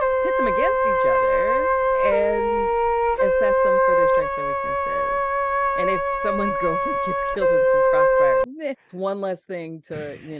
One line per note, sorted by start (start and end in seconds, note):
0.00 2.11 C5
2.11 3.16 A#4
3.17 4.21 C5
4.21 7.36 C#5
7.40 8.44 C5